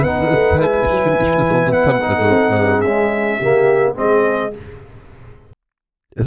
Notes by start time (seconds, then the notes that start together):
0.00 B3 D#4 B4 F#5
0.33 A3
0.59 G#3 E4 G#5
0.90 F#3
1.18 E3
1.69 B3 F#5
2.01 D#4
2.15 A4
2.29 C4
2.55 G#4
2.80 G#3 C#4 E5
3.37 C#3 A#3 G4
3.95 G#3 C4 G#4 D#5